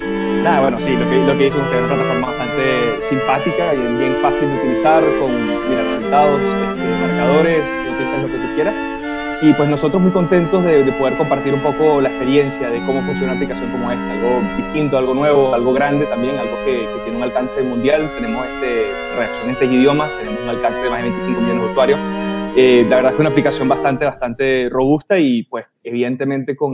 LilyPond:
<<
  \new Staff \with { instrumentName = "violin" } { \time 4/4 \tempo 4 = 80 a'4 d''4 e''4 f''4 | e''8 d''4. c''4 d''4 | e''4 f''4 g''4 a''4 | f''4 e''2.~ |
e''4 fis''4 e''2 | dis''1 | f''2 fis''4 dis''4 | cis''4 dis''4 b'4 ais'4 | }
  \new Staff \with { instrumentName = "violin" } { \time 4/4 e'4 a'4 b'8 cis''8 d''4 | cis''4 a'4. g'8 f'4 | g'4 a'4 c''8 ais'8 a'4~ | a'1~ |
a'2 ais'2 | c''1 | cis''2.~ cis''8 b'8 | ais'2~ ais'8 gis'4 g'8 | }
  \new Staff \with { instrumentName = "viola" } { \time 4/4 cis'4 d'4 g'4 a'4~ | a'4 f'4 e'4 d'8 c'8 | ais4 c'8 d'8 e'2 | d'4 cis'2.~ |
cis'1 | gis'1~ | gis'2 fis'2~ | fis'4 dis'2. | }
  \new Staff \with { instrumentName = "cello" } { \time 4/4 g4 f4 e4 d4 | a4 d'4 a4 ais8 a8 | g4 f4 c'4 cis'4 | d'4 a2.~ |
a4 fis4 g2 | gis1 | cis'4 b4 ais4 b4 | fis4 g4 gis4 dis4 | }
>>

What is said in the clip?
Nada, bueno, sí, lo que, lo que hizo usted es una plataforma bastante simpática y bien fácil de utilizar, con, mira, resultados, este, marcadores, noticias, lo que tú quieras. Y pues nosotros muy contentos de, de, poder compartir un poco la experiencia de cómo funciona una aplicación como esta, algo distinto, algo nuevo, algo grande también, algo que, que tiene un alcance mundial. Tenemos este, reacción en seis idiomas, tenemos un alcance de más de 25 millones de usuarios. Eh, la verdad es que es una aplicación bastante, bastante robusta y pues evidentemente con